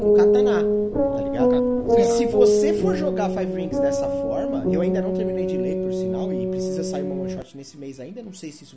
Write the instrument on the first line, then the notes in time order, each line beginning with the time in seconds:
tuba
0.00 G#3
0.94 C#4
1.38 B3
1.88 A#3
2.32 G#3
2.80 F#3
3.71 C#4
4.64 F#3